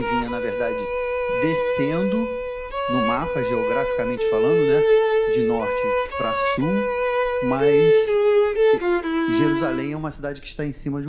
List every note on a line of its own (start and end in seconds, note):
0.00 0.24 A#4
0.27 2.70 B4
2.70 3.19 C#5
3.21 4.16 B4
4.16 5.59 A4
5.59 6.08 B4
6.10 6.59 C#5
6.60 7.58 B4
7.59 8.07 A4
8.07 8.55 G#4
8.55 8.79 A4
8.80 9.02 F4
9.02 10.00 E4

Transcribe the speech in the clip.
vinha, na verdade, descendo no mapa geograficamente falando, né, de norte para sul, mas Jerusalém é uma cidade que está em cima de